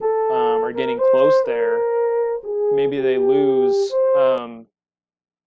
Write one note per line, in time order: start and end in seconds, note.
0.00 0.73 A4
0.74 0.98 A#4
0.98 1.44 C5
1.44 2.42 A#4
2.43 2.92 G#4
2.96 3.90 G4
3.90 4.38 C5